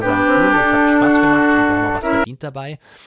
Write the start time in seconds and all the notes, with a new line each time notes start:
0.00 B3 D4 G4 B4
0.26 C4
0.52 D4 A4
1.00 F#4
2.02 C#4 E4 A#4 E5